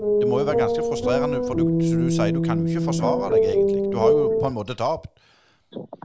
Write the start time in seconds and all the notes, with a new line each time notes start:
0.00 G#3
0.50 A#3
1.02 B3
1.52 E3
3.02 B3
3.28 A3
3.52 G3
3.99 A3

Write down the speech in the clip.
det må jo være ganske frustrerende, for du, du sier du kan jo ikke forsvare deg egentlig. Du har jo på en måte tapt.